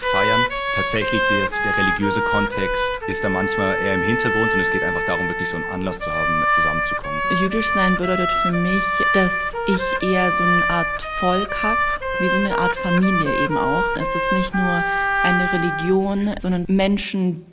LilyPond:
\new Staff \with { instrumentName = "oboe" } { \time 4/4 \tempo 4 = 120 b'4 cis''4 c''4 gis'4 | ais'4 b'4 a'2~ | a'1 | d''2 cis''4 d''4 |
e''4 d''2 ais'8 c''8 | d''2 dis''4 d''4 | c''4 ais'8 c''8 d''8 c''8 ais'4 | c''4 g'2. | }